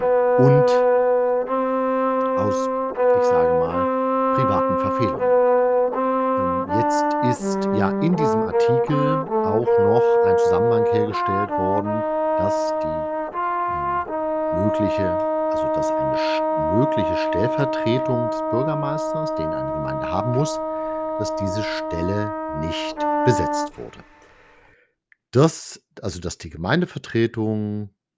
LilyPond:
\new Staff \with { instrumentName = "trombone" } { \time 4/4 \tempo 4 = 81 b2 c'2 | b4 c'2 b4 | c'4 d'4 g4 a8 ais8 | c'8 a8 ais2 f'8 d'8 |
dis'2 f'4 dis'4~ | dis'1~ | dis'1~ | dis'2. d'4 | }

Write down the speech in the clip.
und aus, ich sage mal, privaten Verfehlungen. Ähm, jetzt ist ja in diesem Artikel auch noch ein Zusammenhang hergestellt worden, dass die, ähm, mögliche also, dass eine mögliche Stellvertretung des Bürgermeisters, den eine Gemeinde haben muss, dass diese Stelle nicht besetzt wurde. Das also, dass die Gemeindevertretung,